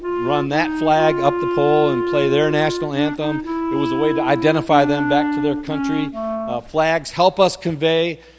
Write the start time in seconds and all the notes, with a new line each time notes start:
0.00 F4
0.47 D#4
0.95 F4
2.91 D4
3.17 D#4
3.43 E4
4.66 D4
5.64 C#4
6.10 A3